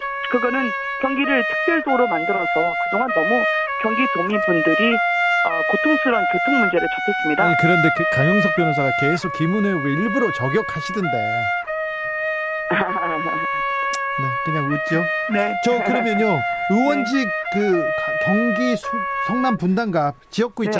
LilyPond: \new Staff \with { instrumentName = "trumpet" } { \time 4/4 \tempo 4 = 98 cis''2 dis''4 f''4~ | f''4 dis''4 cis''4 dis''4 | f''4 dis''4 f''4 fis''4 | f''4 dis''4 f''4 cis''4~ |
cis''2 f''4 dis''4~ | dis''4 cis''2. | dis''4 f''2. | dis''8 f''16 fis''16 dis''4.~ dis''16 cis''4~ cis''16 | }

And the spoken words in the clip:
그거는 경기를 특별도로 만들어서 그동안 너무 경기도민분들이 어, 고통스러운 교통 문제를 접했습니다. 아니, 그런데 강영석 변호사가 계속 김은혜 왜 일부러 저격하시던데. 네, 그냥 웃죠. 네. 저 그러면요 의원직 네. 그 경기 성남 분당갑 지역구 있지 네.